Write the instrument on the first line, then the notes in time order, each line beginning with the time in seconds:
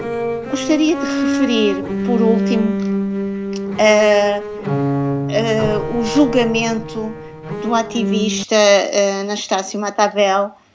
double bass
0.00 A#3
0.44 C4
0.90 C#4
1.86 G3
3.74 G#3
4.66 C#3
5.62 D#3
7.49 G#3
7.95 G3